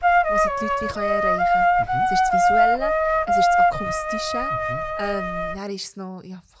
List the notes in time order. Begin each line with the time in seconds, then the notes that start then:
0.01 F5
0.24 D#5
0.47 C#5
0.94 D#5
1.38 F5
1.86 F#5
2.30 F5
2.78 D#5
3.26 F5
3.71 D#5